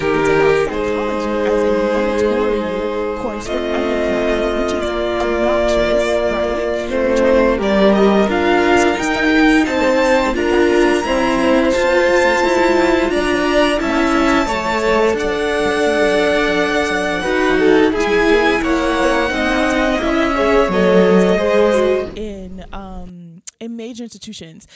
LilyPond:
<<
  \new Staff \with { instrumentName = "violin" } { \time 4/4 \tempo 4 = 87 ais'4 c''2.~ | c''4 dis''2 d''4~ | d''2 c''4 d''8 dis''8 | f''4 g''4 a''4 ais''4~ |
ais''4 a''2 ais''4 | a''2 fis''2~ | fis''2 gis''4 fis''4~ | fis''4 e''4 dis''2 | }
  \new Staff \with { instrumentName = "violin" } { \time 4/4 g'4 gis'2.~ | gis'4 f'2.~ | f'2. ais'4~ | ais'2 c''4 ais'4 |
c''2. d''4 | e''4 cis''4 d''2~ | d''4 b'8 a'8 gis'4 cis''4 | dis''4. cis''4. c''4 | }
  \new Staff \with { instrumentName = "viola" } { \time 4/4 dis'1~ | dis'4 c'2 ais4~ | ais2 c'4 g'4 | f'4 dis'2 f'4 |
c'4 f'2. | e'4 a'2.~ | a'4 fis'4 e'2 | dis'4 e'8 gis'8 a'4 gis'8 fis'8 | }
  \new Staff \with { instrumentName = "cello" } { \time 4/4 dis4 gis2.~ | gis4 a2 ais4~ | ais2 a4 g4 | d'4 dis'4 c'4 d'4 |
e'4 f'4 e'4 d'4 | cis'4 a4 d'2~ | d'4 dis'4 e'4 ais4 | c'4 cis'4 fis4 gis4 | }
>>